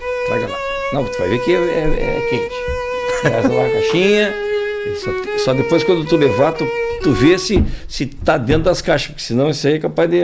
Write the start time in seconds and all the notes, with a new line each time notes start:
0.00 B4
0.47 C#5
0.98 B4
1.98 A#4
2.49 B4
3.48 A4
4.00 G#4
5.02 F#4
5.25 G#4
5.52 A#4
6.05 B4
6.54 A#4
7.00 F#4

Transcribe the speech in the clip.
Traga lá. Não, tu vai ver que é, é, é quente. Traz lá a caixinha. Só, só, depois quando tu levar, tu, tu vê se, se tá dentro das caixas, porque senão isso aí é capaz de,